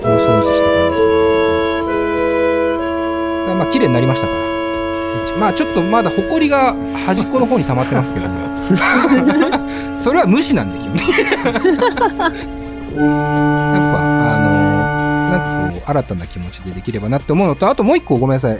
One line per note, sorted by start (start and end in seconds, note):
0.00 0.92 G#3
0.00 6.47 E4
0.00 0.94 B4
0.00 0.45 E5
0.45 0.90 D5
0.90 1.86 A3
0.90 1.86 A4
0.90 1.82 C#5
1.86 2.77 G#3
1.86 2.78 B4
1.86 2.79 B4
2.77 12.92 A3
2.77 15.70 A4
2.77 6.47 C#5
6.47 12.93 C#4
6.47 12.94 E5
12.92 15.69 D3
12.92 15.70 D4
12.92 15.70 F#5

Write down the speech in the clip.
大掃除した感じするね。うんだまあ、綺麗になりましたから。一まあ、ちょっとまだ埃が端っこの方に溜まってますけども。それは無視なんで、基本的にやっぱ、あのーなんかこう、新たな気持ちでできればなって思うのと、あともう一個ごめんなさい。